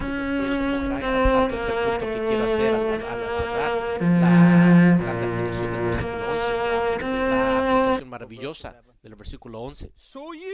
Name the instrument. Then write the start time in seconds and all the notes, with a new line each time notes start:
cello
0.00 C#4
1.00 C4
1.50 A#3
2.00 A3
3.00 A#3
4.00 F3
5.00 A#2
6.00 A#3
7.00 C4